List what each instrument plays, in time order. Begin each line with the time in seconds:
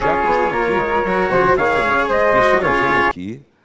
0.00 bassoon C#4, cello F4, flute G#4, trumpet C#5
0.25 bassoon B3
0.51 bassoon A#3, flute A#4
0.76 bassoon G#3
1.04 bassoon F#3, cello F#4
1.30 bassoon F3, flute C5
1.56 bassoon D#3, cello G#4, flute C#5, trumpet F5
1.85 bassoon C#3
2.08 bassoon G#3, flute C5, trumpet D#5
2.35 cello F#4
2.60 bassoon C#3, cello F4, flute G#4, trumpet C#5